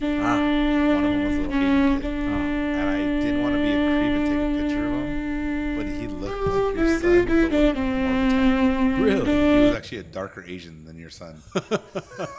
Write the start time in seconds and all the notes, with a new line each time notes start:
0.00 D4
1.50 C#4
2.02 D4
6.25 G4
6.76 E4
7.01 F4
7.28 E4
7.50 D4
7.74 C4
9.25 D4